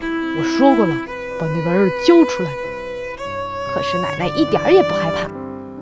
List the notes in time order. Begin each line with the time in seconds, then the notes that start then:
0.01 E4
1.06 B4
3.17 C#5
4.20 D5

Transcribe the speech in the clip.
：“我说过了，把那玩意儿交出来。”可是奶奶一点儿也不害怕。